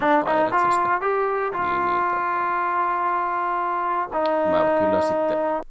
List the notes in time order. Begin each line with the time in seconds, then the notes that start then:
0.00 D4
0.26 D#4
0.51 F4
1.01 G4
1.52 F4
4.13 D#4